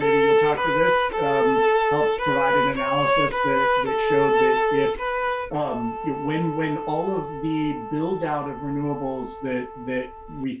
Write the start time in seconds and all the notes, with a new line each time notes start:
0.00 A4
0.56 B4
1.12 A4
2.18 B4
2.75 C#5
3.31 B4
3.85 A4
4.98 B4
5.49 A4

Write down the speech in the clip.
maybe you'll talk to this, um, helped provide an analysis that, that showed that if um, you know, when when all of the build out of renewables that that we